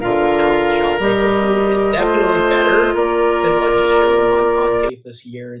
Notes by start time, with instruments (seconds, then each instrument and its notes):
0.00 bassoon D3, clarinet F4, oboe A#4, flute F5
0.99 bassoon G3, clarinet G4, flute D#5
1.96 bassoon A3, clarinet F4, oboe C5
2.94 bassoon A#3, oboe A#4, flute D5